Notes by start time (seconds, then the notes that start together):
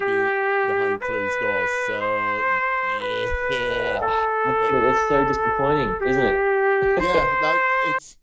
0.00 G4
1.00 B4
2.00 C5
3.00 B4
4.00 A4
6.00 G4
6.99 C5